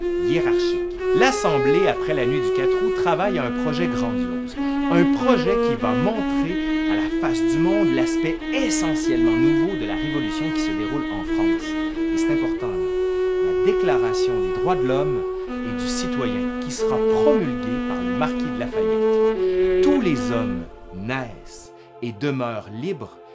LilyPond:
\new Staff \with { instrumentName = "viola" } { \time 4/4 \tempo 4 = 93 f'4. fis'8 gis'4 fis'4~ | fis'4 b2 cis'4 | b8 ais8 b8 cis'8 dis'4 e'4~ | e'4 dis'4 e'4 dis'4~ |
dis'4. e'8 dis'8 e'4 fis'8~ | fis'1 | b2 a4 b4~ | b4 a4 fis4 b4 | }